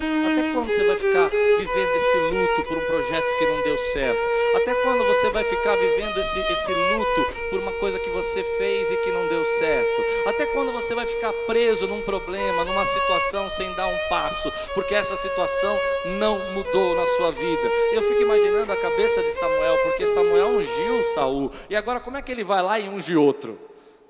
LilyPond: \new Staff \with { instrumentName = "violin" } { \time 4/4 \tempo 4 = 90 dis'4 gis'8 g'8 gis'8 b'4 ais'8 | b'2 ais'4 b'4 | ais'4 dis''4 cis''8 b'8 ais'4~ | ais'1~ |
ais'2~ ais'8 b'8 cis''4 | dis''2 cis''2~ | cis''4 b'4 ais'4 gis'4 | ais'4 c''4 gis'4 ais'4 | }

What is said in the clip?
Até quando você vai ficar vivendo esse luto por um projeto que não deu certo? Até quando você vai ficar vivendo esse, esse luto por uma coisa que você fez e que não deu certo? Até quando você vai ficar preso num problema, numa situação sem dar um passo, porque essa situação não mudou na sua vida? Eu fico imaginando a cabeça de Samuel, porque Samuel ungiu Saul, e agora como é que ele vai lá e unge outro?